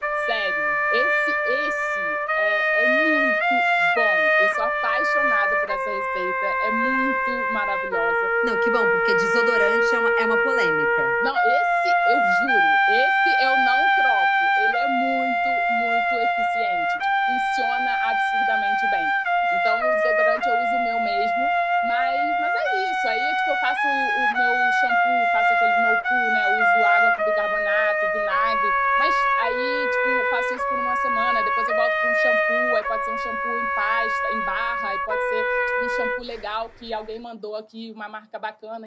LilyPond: \new Staff \with { instrumentName = "trumpet" } { \time 4/4 \tempo 4 = 53 d''2 dis''4 f''8 dis''8 | d''4 c''2 ais'4~ | ais'2 f''4 g''4~ | g''4 f''2 g''4~ |
g''4 f''8 dis''8 f''2 | fis''4 gis''8 fis''8 f''4 fis''8 f''8 | dis''4 cis''4 b'4 cis''4 | dis''4 cis''2 b'4 | }